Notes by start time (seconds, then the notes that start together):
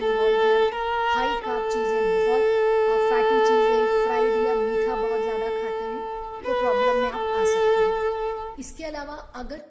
0.00 A4
0.71 A#4
1.41 A4
6.44 B4
7.12 A4